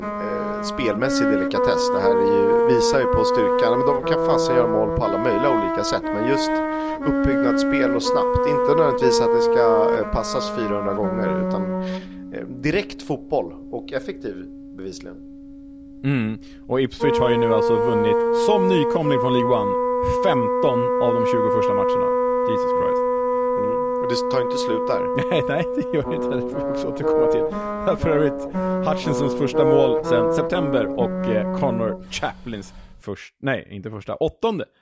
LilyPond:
\new Staff \with { instrumentName = "bassoon" } { \time 4/4 \tempo 4 = 60 gis4 cis'8 b8 ais4 b4 | e4 e'4 dis'4 cis'4 | b4 ais4 gis4 fis4 | cis'1~ |
cis'4 ais2 b4~ | b1~ | b2 b,8 cis8 dis8 gis8 | cis8 fis8 b,8 dis8 e8 cis8 fis4 | }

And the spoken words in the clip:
Eh, spelmässig delikatess. Det här är ju, visar ju på styrkan. Men de kan fasen göra mål på alla möjliga olika sätt. Men just uppbyggnadsspel och snabbt. Inte nödvändigtvis att det ska eh, passas 400 gånger. Utan eh, direkt fotboll och effektiv bevisligen. Mm. Och Ipswich har ju nu alltså vunnit, som nykomling från League One, 15 av de 20 första matcherna. Jesus Christ. Mm. Det tar inte slut där. Nej, nej, det gör det inte. Det får vi också återkomma till. För övrigt, Hutchinsons första mål sen september och eh, Connor Chaplins först, nej, inte första, åttonde